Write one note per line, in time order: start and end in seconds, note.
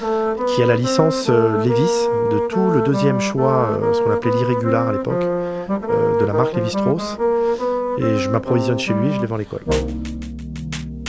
0.00 0.36 A3
0.36 0.78 B3
0.83 1.24 C4
1.24 1.67 A3
1.67 2.50 A#3
2.50 2.91 A3
2.91 3.33 G3
3.36 3.79 A3
3.80 4.21 A#3
4.21 4.62 B3
4.62 5.04 C4
5.08 5.67 F3
5.67 5.78 G3
5.81 5.87 A3
5.81 6.29 A#3
6.31 6.52 D#3
6.52 6.72 F3
6.72 6.93 G3
6.97 7.17 G#3
7.17 7.57 A#3
7.57 7.99 B3
7.99 8.41 C4
8.44 8.85 C3
8.85 9.28 G3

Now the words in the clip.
qui a la licence euh, Levis de tout le deuxième choix, euh, ce qu'on appelait l'irrégular à l'époque, euh, de la marque Levi-Strauss. Et je m'approvisionne chez lui, je les vends à l'école.